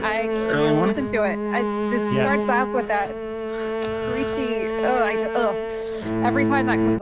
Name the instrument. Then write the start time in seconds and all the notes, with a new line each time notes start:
cello
0.00 A3
0.94 G#3
2.87 A3
6.03 A2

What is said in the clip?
I can't Early Morning? listen to it. It just Yes. starts off with that screechy. Ugh, I, ugh. Every time that comes